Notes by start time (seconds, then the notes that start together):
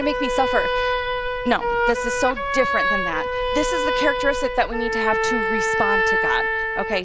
0.00 B4
1.60 A#4
1.93 B4
2.35 C#5
3.12 B4
4.70 A4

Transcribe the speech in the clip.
to make me suffer. No, this is so different than that. This is the characteristic that we need to have to respond to God. Okay,